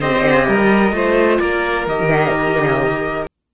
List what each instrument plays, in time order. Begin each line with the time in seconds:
0.00 cello C4, viola G4, violin C5, trumpet D#5
0.48 cello G3, violin A#4
0.92 cello A3, viola F4, violin C5
1.39 cello A#3, violin A#4, trumpet D5
1.86 cello D#3, viola G4, trumpet D#5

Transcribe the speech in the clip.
the air that, you know,